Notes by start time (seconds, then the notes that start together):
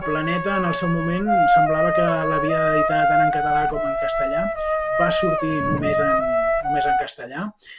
0.00 C#5
1.25 F5
1.66 D#5
2.07 C#5
2.48 D#5
2.89 F5
3.30 F#5
3.72 E5
4.55 D#5
5.38 C#5
5.81 D#5
6.20 E5
6.62 F#5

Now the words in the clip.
Planeta, en el seu moment, semblava que l'havia d'editar tant en català com en castellà. Va sortir només en, només en castellà.